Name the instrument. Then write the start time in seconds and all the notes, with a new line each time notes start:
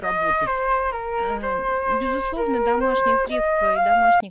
flute
0.02 D#5
0.46 C5
0.91 A#4
1.42 C5
2.36 A#4
2.80 C5
3.29 D#5
3.75 F5